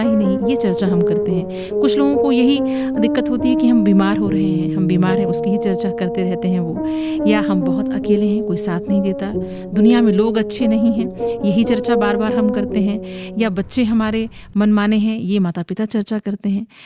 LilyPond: \new Staff \with { instrumentName = "tuba" } { \time 4/4 \tempo 4 = 142 cis'8 c'8 ais4 gis4 fis4 | gis4 ais4 c'4 d'4 | dis'2 dis2 | ais1 |
dis'4 d'4 c'4 gis4~ | gis4 cis'4 fis4 gis4~ | gis4 cis'4 fis8 ais8 cis'8 b8 | ais4 b4 fis2 | }